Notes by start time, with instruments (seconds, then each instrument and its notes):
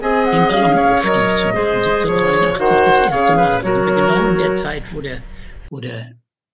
0.00 bassoon C4, clarinet G#4, oboe D#5, flute G#5
0.24 flute F#5
0.51 bassoon C#4, flute F5
0.75 oboe C#5
1.02 bassoon F#3, clarinet A#4, flute D#5
1.53 bassoon G#3, clarinet G#4, oboe C5
2.07 bassoon F3, oboe C#5, flute C#5
2.55 bassoon D#3, clarinet F#4, oboe C5, flute F#5
3.09 bassoon C#3, clarinet G#4, oboe C#5, flute F5
3.36 oboe B4
3.61 bassoon F#3, clarinet F#4, oboe A#4, flute C#5